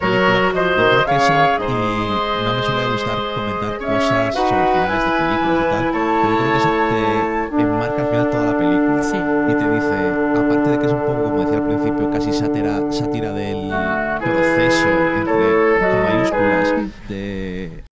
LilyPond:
<<
  \new Staff \with { instrumentName = "flute" } { \time 4/4 \tempo 4 = 114 cis''4 dis''4 f''4 dis''4~ | dis''2.~ dis''16 e''8.~ | e''16 fis''4 gis''2 a''8.~ | a''2~ a''16 fis''4.~ fis''16~ |
fis''1~ | fis''1~ | fis''2. b'4~ | b'4 cis''4 dis''4 b'4 | }
  \new Staff \with { instrumentName = "oboe" } { \time 4/4 ais'4 c''4 cis''4 c''4~ | c''2.~ c''16 cis''8.~ | cis''16 b'2. cis''8.~ | cis''2~ cis''16 a'4.~ a'16~ |
a'1~ | a'1~ | a'2 fis'4 gis'4~ | gis'4 a'2 gis'4 | }
  \new Staff \with { instrumentName = "clarinet" } { \time 4/4 fis'2 gis'2~ | gis'1~ | gis'16 fis'4 e'2~ e'8.~ | e'2~ e'16 d'4.~ d'16~ |
d'1~ | d'1~ | d'2 a4 e'4~ | e'2 fis'8 e'8 dis'4 | }
  \new Staff \with { instrumentName = "bassoon" } { \time 4/4 fis4 f8 dis8 cis4 gis,4 | gis2.~ gis16 cis'8.~ | cis'16 dis'4 e'4 e4 a8.~ | a2~ a16 d'4.~ d'16~ |
d'4~ d'16 d2~ d8.~ | d1~ | d2. e4~ | e4 a4 fis4 gis4 | }
>>